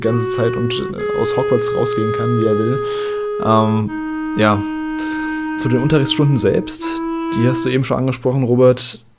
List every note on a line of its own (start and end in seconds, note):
0.00 0.94 F#4
0.94 3.84 G#4
3.84 6.75 D#4
6.78 7.74 E4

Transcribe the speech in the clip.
ganze Zeit und äh, aus Hogwarts rausgehen kann, wie er will. Ähm, ja, zu den Unterrichtsstunden selbst, die hast du eben schon angesprochen, Robert.